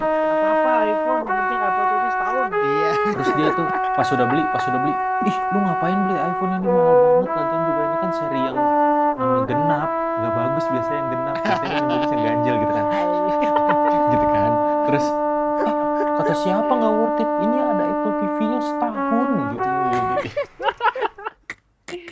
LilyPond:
\new Staff \with { instrumentName = "trombone" } { \time 4/4 \tempo 4 = 95 dis'2 fis'2 | gis'4 fis'2.~ | fis'2~ fis'8 b4 e'8~ | e'4. d'4 c'8 d'8 e'8~ |
e'2~ e'8 d'4.~ | d'1~ | d'1~ | d'2 cis'4 fis'4 | }